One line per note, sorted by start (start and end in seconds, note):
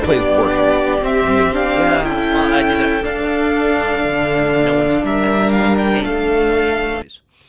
0.00 1.01 B3
0.00 1.00 D4
0.00 2.06 G4
0.00 1.04 D5
1.01 2.01 C4
1.01 1.52 C4
1.01 1.54 E5
1.53 2.03 D4
1.53 2.04 F5
2.03 3.03 C#4
2.03 3.02 E4
2.03 5.05 A4
2.03 3.04 G5
3.02 7.02 D4
3.02 4.04 D4
3.02 5.04 F5
4.04 5.03 D3
5.03 6.02 G3
5.03 6.05 A#4
5.03 5.51 E5
5.51 5.76 F5
5.78 6.03 G5
6.02 7.02 A3
6.02 7.02 A4
6.02 7.02 F5